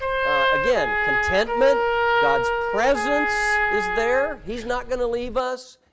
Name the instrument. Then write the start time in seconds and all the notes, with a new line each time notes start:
oboe
0.00 C5
0.74 G#4
1.47 A#4
2.93 G#4